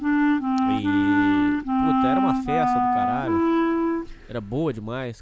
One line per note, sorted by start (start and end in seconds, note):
0.00 0.39 D4
0.39 0.80 C4
0.81 1.62 D4
1.63 2.43 C4
2.43 3.22 B3
3.22 4.04 E4